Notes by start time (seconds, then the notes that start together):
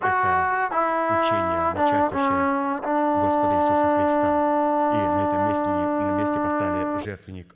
0.02 F#4
0.71 E4
1.76 D4
2.12 C#4
2.83 D4